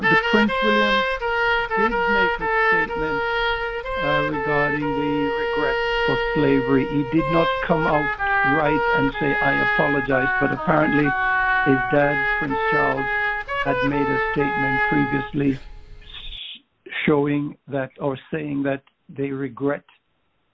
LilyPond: \new Staff \with { instrumentName = "oboe" } { \time 4/4 \tempo 4 = 125 a'8 ais'8 c''4. ais'4 a'8 | ais'4 a'4 ais'2 | c''4 a'4 ais'2~ | ais'2. c''4 |
ais'8 gis'8 g'4 ais'4 gis'4~ | gis'4 fis'4 dis'8 gis'8 fis'4~ | fis'4 gis'4 a'4 gis'4 | cis''8 b'8 a'4 gis'2 | }